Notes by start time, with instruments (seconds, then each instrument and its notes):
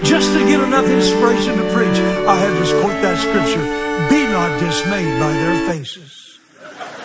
0.00 cello G3, viola B3, violin D4 G4
0.71 cello F#3, viola A3, violin A4
1.13 cello G3
1.44 cello F#3, violin D5
1.82 violin E4
2.14 cello D3, violin F#4
2.53 viola B3
2.69 viola A3
2.86 cello A3, viola C#4, violin A4 E5
3.55 viola D4, cello D4, violin F#5
4.65 violin G5
5.01 cello C#4, viola E4, violin A5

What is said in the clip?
Just to get enough inspiration to preach, I had to quote that scripture Be not dismayed by their faces.